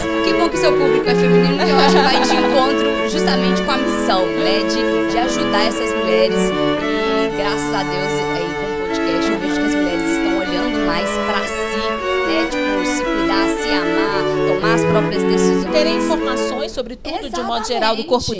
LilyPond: <<
  \new Staff \with { instrumentName = "violin" } { \time 4/4 \tempo 4 = 115 cis''4 b'8 a'8 gis'4 a'4 | b'4 cis''4 d''2 | cis''2 d''4 cis''4 | d''4 e''4 fis''2~ |
fis''4 e''4 fis''2~ | fis''4 e''2 fis''4 | g''8 fis''8 e''4 fis''8 e''8 d''8 cis''8 | b'4 a'4 b'4 cis''4 | }
  \new Staff \with { instrumentName = "violin" } { \time 4/4 e'4 fis'4 gis'4 fis'4 | e'2 fis'4 e'4~ | e'1 | fis'4 a'2.~ |
a'1 | d''2 cis''2 | b'4. a'2~ a'8 | gis'4 fis'4 e'2 | }
  \new Staff \with { instrumentName = "viola" } { \time 4/4 a8 gis8 fis4 cis'2 | b4 a2 b4 | a2 b4 a4~ | a8 d'4 cis'8 d'2~ |
d'4 e'4 d'4 e'4 | d'4 b'4 a'4 fis'8 e'8 | d'4 e'4 d'8 e'8 fis'4 | e'8 d'8 cis'4 b4 a4 | }
  \new Staff \with { instrumentName = "cello" } { \time 4/4 a4 dis4 f4 fis4 | gis4 a4 fis4 gis4 | a2 gis4 a4 | fis8 d8 a4 d2~ |
d4 cis'4 d'4 cis'4 | b8 a8 gis4 a4 ais4 | b4 cis'4 d'4 d4 | e4 fis4 gis4 a4 | }
>>